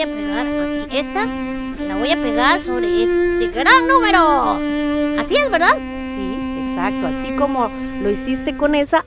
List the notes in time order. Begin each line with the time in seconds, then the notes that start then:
0.01 D4
0.88 C4
1.77 D4
2.64 F4
3.54 E4
4.42 D4
5.29 C4